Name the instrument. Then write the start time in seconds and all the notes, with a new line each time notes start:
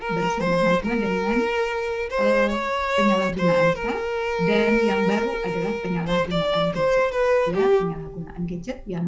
violin
0.00 A#4
0.40 C5
0.83 A#4
2.10 C5
2.49 C#5
3.38 C5
3.75 A#4
6.06 C5
6.31 D5
6.74 C5
7.11 B4
7.54 G4